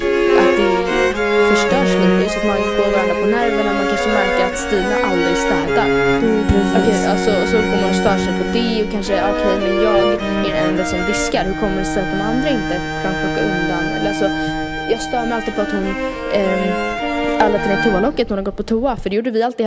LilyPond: <<
  \new Staff \with { instrumentName = "violin" } { \time 4/4 \tempo 4 = 106 cis''4. fis''8 f''4 dis''4~ | dis''2 f''2 | fis''2 f''4 fis''4~ | fis''1 |
dis''4 d''4 dis''4 f''4 | g''1~ | g''1~ | g''4 f''2 g''4 | }
  \new Staff \with { instrumentName = "violin" } { \time 4/4 gis'4 ais'8 c''8 cis''2 | c''2 cis''2~ | cis''8 b'8 ais'4 gis'4 ais'4~ | ais'1~ |
ais'8 gis'8 ais'2.~ | ais'1~ | ais'1 | c''2 ais'2 | }
  \new Staff \with { instrumentName = "viola" } { \time 4/4 f'4. fis'8 gis'4 ais'4 | gis'1 | cis'1~ | cis'1 |
dis'4 f'4 dis'4. d'8 | dis'1~ | dis'1~ | dis'2 d'4 ais4 | }
  \new Staff \with { instrumentName = "cello" } { \time 4/4 cis'8 c'8 ais4 gis4 fis4 | gis2 cis'4 b4 | ais8 b8 cis'4 cis4 fis4~ | fis1 |
b4 ais4 g8 dis8 ais4 | dis1~ | dis2. dis'8 d'8 | c'8 ais8 gis4 ais4 dis4 | }
>>